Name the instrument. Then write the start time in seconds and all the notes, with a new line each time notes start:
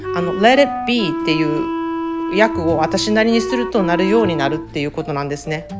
clarinet
0.00 F#4
0.47 B3
0.95 E4
3.27 F#4
3.73 E4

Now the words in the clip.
あの Let it be っていう 訳を私なりにするとなるようになるっていうことなんですね。